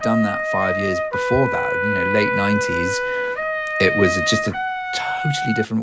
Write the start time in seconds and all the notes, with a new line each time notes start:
0.00 D#5
1.11 B4
3.35 D#5
4.53 F#5